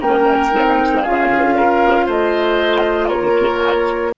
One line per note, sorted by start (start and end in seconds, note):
0.00 0.52 A#3
0.00 0.50 C#4
0.00 1.02 A#4
0.00 1.04 G5
0.50 1.04 C4
0.50 1.02 D#4
1.02 2.07 C#4
1.02 4.12 F4
1.02 1.53 G#4
1.02 2.08 F5
1.56 2.06 A#4
2.06 3.11 A3
2.06 3.07 C5
2.06 3.08 D#5
3.07 4.12 A#3
3.07 4.11 A#4
3.07 4.12 C#5